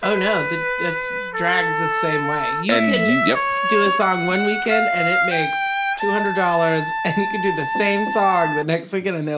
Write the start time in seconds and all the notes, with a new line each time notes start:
0.02 B4
1.33 A4
2.70 E5
3.34 C#5
4.00 F#5
4.69 F5
5.31 G5
5.98 A5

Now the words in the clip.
Oh no, the that's drags the same way. You and can you yep. do a song one weekend and it makes two hundred dollars, and you can do the same song the next weekend, and they're